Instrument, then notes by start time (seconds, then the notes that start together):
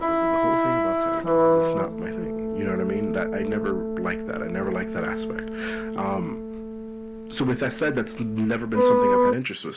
bassoon
0.00 E4
1.23 E3
1.86 A3
8.73 B3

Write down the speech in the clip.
But with the whole thing about Santa Claus, it's not my thing. You know what I mean? That I never liked that. I never liked that aspect. Um, so with that said, that's never been something I've had interest with.